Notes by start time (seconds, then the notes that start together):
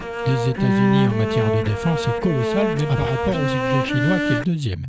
0.00 A#3
0.57 G3
1.10 A3
1.67 A#3
2.21 A3
2.77 A#3
3.32 C4
3.88 D4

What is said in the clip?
des États-Unis en matière de défense est colossal, même Ah par bah, rapport bien au budget chinois qui est le deuxième.